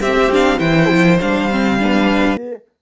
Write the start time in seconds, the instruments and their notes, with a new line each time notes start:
0.00 cello C4, viola C4, violin G4 E5
0.32 viola D4, violin F5
0.57 cello E3, viola E4, violin C5 G5
0.89 cello F3
1.20 cello G3, viola D4, violin F5
1.50 viola C4
1.79 viola D4, violin B4